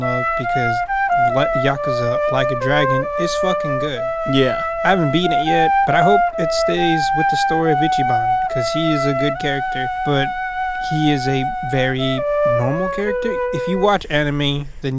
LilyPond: \new Staff \with { instrumentName = "flute" } { \time 4/4 \tempo 4 = 138 e''4 f''4 g''8 f''8 e''4 | d''2 c''4 d''4~ | d''4 e''2. | f''8 g''4 f''4 e''4 g''8~ |
g''4. fis''2 e''8~ | e''4. fis''2~ fis''8~ | fis''2.~ fis''8 e''8 | d''4 cis''4 b'2 | }